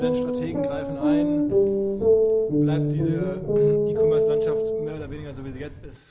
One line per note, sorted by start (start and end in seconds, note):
0.00 0.49 B3
0.53 1.00 C#4
1.00 1.49 D4
1.50 1.99 G3
2.00 2.49 A3
2.49 2.98 D3
2.98 3.19 E3
3.19 3.43 F#3
3.47 3.95 G#3
3.95 4.93 A3